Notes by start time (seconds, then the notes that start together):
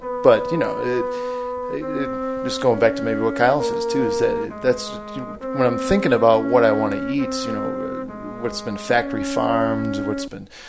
0.00 B3
1.80 C4
2.70 C#4
3.57 A#3
4.48 G#3
5.39 C4
6.26 C#4
7.16 C4
8.06 G#3
8.95 C#4